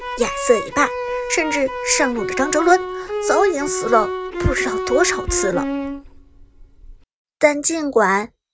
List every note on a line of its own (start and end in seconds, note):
0.00 0.19 B4
0.19 0.68 C#5
0.71 1.38 B4
1.38 1.62 A#4
1.66 2.15 B4
2.17 3.07 F#4
3.07 3.55 G#4
3.59 4.32 F#4
4.33 4.55 F4
4.55 5.27 F#4
5.27 5.51 F4
5.53 6.01 C#4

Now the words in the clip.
亚瑟也罢。甚至上路的张哲伦早已经死了不知道多少次了，但尽管